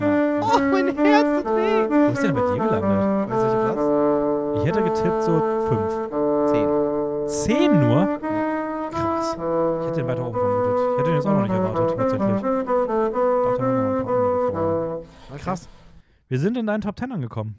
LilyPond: \new Staff \with { instrumentName = "bassoon" } { \time 4/4 \tempo 4 = 128 d'4 cis'4 d'4 a4 | d'8 cis'8 b8 a8 g4 a4 | d2 a2~ | a4 d2. |
d'4. dis'4. e'4 | e2 b2 | g8 fis8 e8 c'8 g8 c'8 b8 a8 | b4 c'4 b4 e4 | }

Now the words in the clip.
Ja. Man, Oh, mein Herz tut weh. Wo ist der denn bei dir gelandet? Weißt du, welcher Platz? Ich hätte getippt so fünf. Zehn. Zehn nur? Ja. Krass. Ich hätte den weiter oben vermutet. Ich hätte den jetzt auch noch nicht erwartet, tatsächlich. Dachte, da haben wir noch ein paar andere vorher. Okay. Krass. Wir sind in deinen Top 10 angekommen.